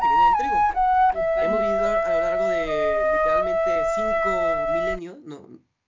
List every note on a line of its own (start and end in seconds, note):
0.00 0.34 A#5
0.34 0.72 G#5
0.74 1.12 F#5
1.14 2.66 E5
2.66 3.42 D#5
3.42 4.96 E5